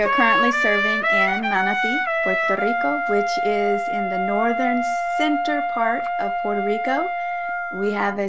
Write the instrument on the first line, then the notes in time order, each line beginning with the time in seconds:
trumpet
0.04 C#5
0.52 D5
1.02 E5
1.27 F#5
1.42 G5
1.55 F#5
2.06 E5
2.56 F5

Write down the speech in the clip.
are currently serving in Manatí, Puerto Rico, which is in the northern center part of Puerto Rico. We have a